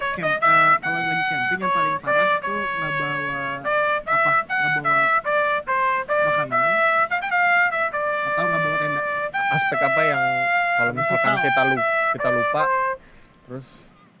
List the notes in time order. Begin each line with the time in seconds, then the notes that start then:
0.00 C#5
0.22 D#5
0.40 E5
0.82 F#5
1.60 C#5
2.06 D5
2.42 C#5
3.64 D5
4.06 E5
4.49 F#5
4.83 E5
5.24 D5
5.67 C5
6.08 D5
6.51 E5
7.10 F5
7.21 G5
7.31 F5
7.71 E5
7.92 D5
9.32 G5
9.73 E5
10.13 F5
10.96 E5
11.36 G5
11.76 E5
12.18 D5
12.58 C5